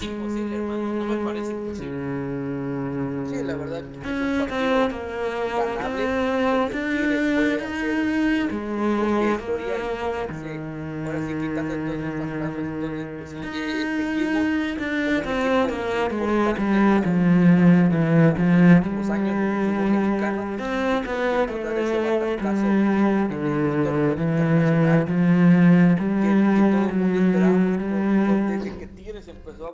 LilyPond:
\new Staff \with { instrumentName = "cello" } { \time 4/4 \tempo 4 = 67 gis2 cis2~ | cis8 cis'8 c'8 ais4 c'4 d'8~ | d'8 dis'4 gis4 ais4 dis8~ | dis2. dis'4~ |
dis'8 d'8 c'8 ais8 gis8 g8 f4 | e8 f8 g2 c'8 b8 | a4 g4 d4 e4 | f4 g4 fis4 g4 | }